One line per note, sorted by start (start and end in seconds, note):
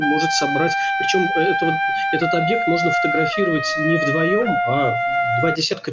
0.00 2.21 G5
2.21 3.32 F5
3.32 4.43 D#5
4.44 5.56 F5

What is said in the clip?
может собрать... Причем этого, этот объект можно фотографировать не вдвоем, а два десятка